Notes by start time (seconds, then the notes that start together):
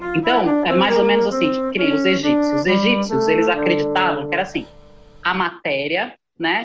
0.00 F4
0.22 E4
0.44 D4
0.68 C4
0.87 A#3
1.29 C4
1.77 C#4
2.21 D4
2.66 G3
3.08 A3
3.52 D3